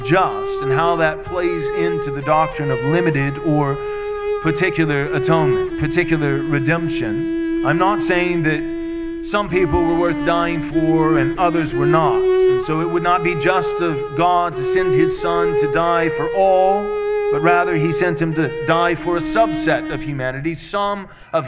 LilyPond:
\new Staff \with { instrumentName = "viola" } { \time 4/4 \tempo 4 = 95 g'2 gis'4. c''8 | ais'4 gis'2. | fis'4 e'2.~ | e'2. d'4~ |
d'4 e'4 dis'8 f'8 fis'4 | gis'2. fis'4 | gis'4 ais'4 gis'2~ | gis'4 ais'4 dis'2 | }